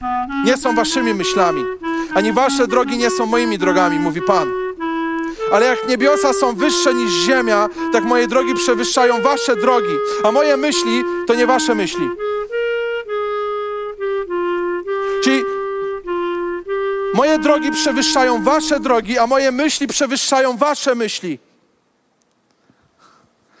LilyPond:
\new Staff \with { instrumentName = "clarinet" } { \time 4/4 \tempo 4 = 101 b8 cis'8 dis'8 e'8 fis'4 e'8 dis'8 | cis'8 fis'16 cis'16 fis'8 e'8 d'4 fis'4 | e'4 a'4 g'4 f'4~ | f'4 e'4 f'4 ais'4 |
gis'2 f'4 dis'4 | f'8 gis'8 ais'4 gis'4. g'8 | f'4 g'2 f'4 | g'4 dis'2. | }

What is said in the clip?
nie są waszymi myślami, ani wasze drogi nie są moimi drogami, mówi Pan. Ale jak niebiosa są wyższe niż ziemia, tak moje drogi przewyższają wasze drogi, a moje myśli to nie wasze myśli. Czyli moje drogi przewyższają wasze drogi, a moje myśli przewyższają wasze myśli.